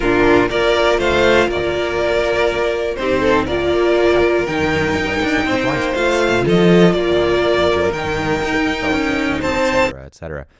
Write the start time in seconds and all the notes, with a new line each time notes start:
0.00 A#2 D4 F4 A#4
0.48 A#3 F4 A#4 D5
0.98 A3 C5 F5
1.47 A#3 A#4 D5
2.95 C4 D#4 G4 C5
3.19 A4
3.45 A#3 F4 A#4 D5
4.45 D#3 D#4 G5
4.95 D#4
5.22 D4
5.45 C4 C5
5.68 A#3
5.94 A3 F4 F5
6.45 F3 A4 D#5
6.92 A#3 D5
6.99 A#4
7.92 D#3 D#4 G5
8.43 D#4
8.91 C#4
9.40 C4 C5 A5